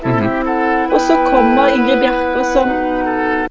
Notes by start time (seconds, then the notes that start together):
0.00 C4 E4 A4 E5
0.22 G4
0.45 A4 F#5
0.88 B3 B4 G5
1.32 A3
1.72 B3 F#5
2.61 B2 D#4
3.05 A4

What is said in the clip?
Mm -hmm. Og så kommer Ingrid Bjerkås, som